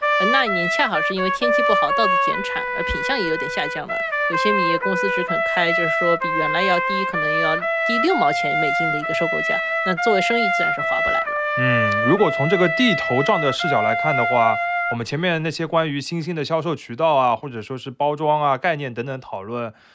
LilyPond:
\new Staff \with { instrumentName = "trumpet" } { \time 4/4 \tempo 4 = 128 d''4 e''4 d''8 cis''8 d''4 | cis''4 b'2.~ | b'16 e''8 d''8 c''4 b'4 e''8.~ | e''4~ e''16 c''2 d''8.~ |
d''16 e''4 f''2 e''8.~ | e''4~ e''16 f''4.~ f''16 e''4 | d''2 e''2~ | e''4 f''2. | }